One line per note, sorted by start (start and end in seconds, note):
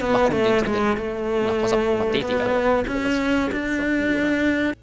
0.00 0.31 B3
0.31 0.63 A3
0.65 0.96 G#3
0.96 2.21 A3
2.21 2.84 B3
2.87 3.50 C#4
3.51 4.74 D4